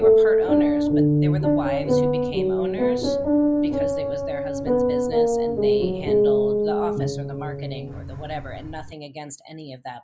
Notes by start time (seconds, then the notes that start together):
0.00 A3
0.48 D4
0.89 D3
1.43 D4
1.62 C#4
1.88 B3
2.33 F#3
2.78 B3
3.03 C#4
3.25 D4
3.71 C#4
4.66 B3
5.12 A#3
5.56 G#3
5.81 F#3
6.05 G#3
6.96 C#3